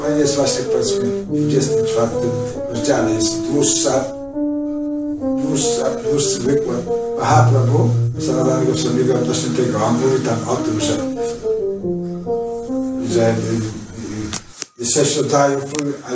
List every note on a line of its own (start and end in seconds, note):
0.01 0.22 D4
0.22 0.43 C#4
0.43 0.64 B3
0.64 0.84 A3
0.84 1.26 G3
1.28 1.66 D3
1.66 2.09 A3
2.11 2.53 B3
2.54 2.74 C#4
2.74 2.95 D4
2.96 3.91 E4
3.92 4.33 C#4
4.33 5.17 D4
5.20 5.60 C4
5.60 6.02 A#3
6.02 6.21 A3
6.21 6.42 G3
6.45 6.64 A3
6.64 6.85 F3
6.86 7.28 A#3
7.29 8.14 A#2
8.14 10.55 D#3
10.55 10.76 D#4
10.79 10.96 D4
10.96 11.16 C4
11.16 11.37 A#3
11.42 11.59 A3
11.59 11.80 G3
11.82 12.25 F3
12.26 12.67 A#3
12.67 13.09 C4
13.09 13.51 F3